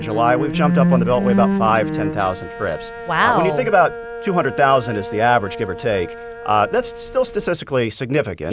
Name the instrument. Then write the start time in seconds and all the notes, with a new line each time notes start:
cello
0.00 D#3
0.53 F3
1.14 G3
1.66 D#3
2.23 A#3